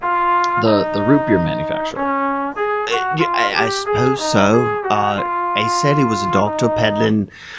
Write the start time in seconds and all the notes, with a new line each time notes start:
0.02 F4
0.65 D#4
1.95 C#4
2.56 G#4
2.91 F#4
3.19 F4
3.55 G4
3.86 G#4
4.18 D#4
4.52 G#4
4.83 F#4
5.16 F4
6.44 D#4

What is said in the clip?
The the root beer manufacturer. Uh, I, I suppose so. Uh he said he was a doctor peddling